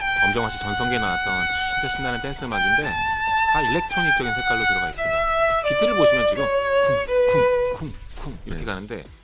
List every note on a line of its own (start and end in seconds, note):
0.00 0.35 G5
0.36 2.48 F#5
2.51 2.84 G5
2.84 3.89 A5
3.89 4.22 G5
4.22 4.93 F#5
4.97 5.63 E5
5.63 6.34 D5
6.36 7.07 C#5
7.07 7.78 B4